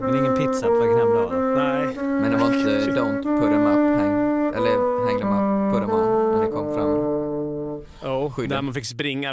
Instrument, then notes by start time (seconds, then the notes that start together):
bassoon
0.00 C4
0.62 A#3
1.28 C4
1.94 C#4
3.23 D4
4.54 B3
5.21 G3
5.85 A3
6.49 D3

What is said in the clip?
men ingen pizza på vägen hem då eller? Nej. Men det var inte Don't put them up, hang, eller hang them up, put them on, när ni kom fram med det? Jo, Skydden. när man fick springa.